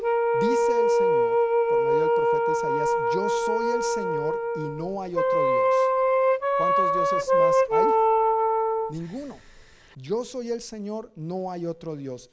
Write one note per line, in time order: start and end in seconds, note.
0.00 5.11 A#4
5.14 6.39 C5
6.39 7.24 C#5
7.26 7.67 C5
7.67 8.95 A4